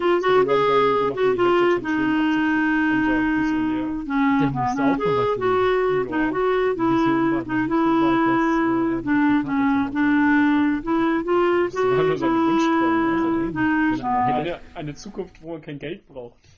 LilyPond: \new Staff \with { instrumentName = "clarinet" } { \time 4/4 \tempo 4 = 133 f'8 fis'8 gis'4. fis'8 f'4 | dis'1~ | dis'4 cis'4 b8 cis'8 gis'4 | fis'4. dis'8 fis'4 e'4~ |
e'8 dis'8 e'2. | d'4 cis'4 d'2 | e'4 f'4 fis'4 e'4~ | e'2 dis'4 b4 | }